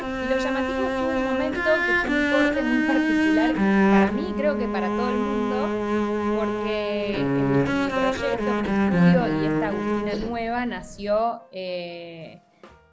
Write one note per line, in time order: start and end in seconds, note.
0.00 1.53 C4
1.55 2.06 F4
2.07 2.53 D4
2.53 3.55 D#4
3.57 4.07 G3
4.08 7.13 G#3
7.16 7.66 C#3
7.66 7.90 C#4
7.90 8.15 C4
8.16 8.38 A#3
8.38 8.64 G#3
8.66 8.92 G3
8.92 9.17 F3
9.17 9.68 D#3
9.69 10.20 G#3